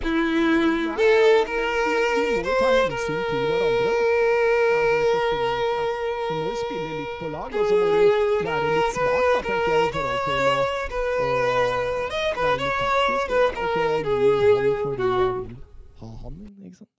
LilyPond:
\new Staff \with { instrumentName = "violin" } { \time 4/4 \tempo 4 = 124 e'2 a'4 ais'4~ | ais'4 c''4 ais'2~ | ais'1~ | ais'2.~ ais'8 gis'8~ |
gis'4. ais'4 b'4 ais'8~ | ais'8 cis''2 b'4.~ | b'4 dis''8 b'8 cis''4. b'8 | ais'4 gis'2 fis'4 | }